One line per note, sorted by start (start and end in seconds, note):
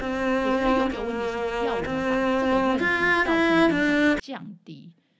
0.00 0.90 C4
0.90 1.84 A#3
1.85 2.79 C4
2.79 3.26 F4
3.26 3.70 E4
3.70 4.17 D4